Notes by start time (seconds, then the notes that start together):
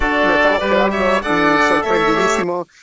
0.00 D4 F#4 A4 D5
0.59 G3 G4 B4
0.90 C#5 E5
1.21 D4 A4 D5 F#5
1.82 A3 C#5 E5
2.14 G4